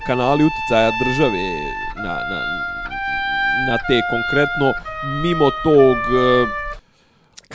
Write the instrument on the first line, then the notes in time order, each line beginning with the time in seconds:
oboe
0.00 A5
1.95 F5
2.89 G5
3.83 F5
4.84 D#5
5.77 D5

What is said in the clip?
kanali uticaja države na, na, na te konkretno, mimo tog... e,